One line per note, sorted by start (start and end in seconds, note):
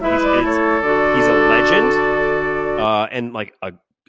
0.00 0.41 G#3
0.00 0.82 E4
0.00 0.43 B4
0.00 0.20 E5
0.22 0.43 D5
0.41 0.81 A3
0.41 2.85 A4
0.41 0.81 C#5
0.81 2.85 D3
0.81 2.85 F#4
0.81 2.85 D5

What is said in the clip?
He's it's he's a legend, uh, and like a